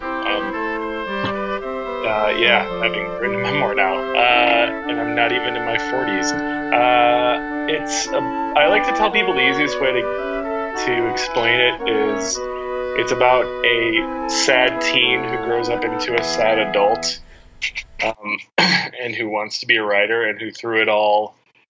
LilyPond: <<
  \new Staff \with { instrumentName = "flute" } { \time 4/4 \tempo 4 = 112 c''2 d''4 e''4~ | e''4 d''2 e''4~ | e''4 fis''2.~ | fis''2~ fis''8 g''8 a''4 |
g''4 fis''4 d''4 e''4 | fis''4 gis''4 fis''8 e''8 dis''4~ | dis''2 gis''4 e''4 | fis''2 e''2 | }
  \new Staff \with { instrumentName = "oboe" } { \time 4/4 g'4 a'8 c''4 b'8 c''4~ | c''2 b'4 c''4 | a'1~ | a'1 |
d''4 cis''4. b'4 a'8~ | a'8 b'4. cis''4 b'4~ | b'2~ b'8 a'8 gis'4 | cis''4 b'8 a'8 gis'2 | }
  \new Staff \with { instrumentName = "clarinet" } { \time 4/4 e'2 g'2 | a'2 g'2 | e'4 d'2.~ | d'2. e'4 |
d'8 e'8 fis'4. g'4 a'8 | fis'4 e'4 cis'4 fis'4~ | fis'2 e'2~ | e'4 dis'4 b2 | }
  \new Staff \with { instrumentName = "bassoon" } { \time 4/4 c'8 b8 a4 g4 c'8 b8 | a8 g8 f4 g4 c'4 | cis'4 d'2 d4~ | d2 d'4 cis'4 |
b4 ais4 b4 cis'4 | dis'4 e'4 ais4 b4~ | b2 c'4 cis'8 b8 | a4 b4 e2 | }
>>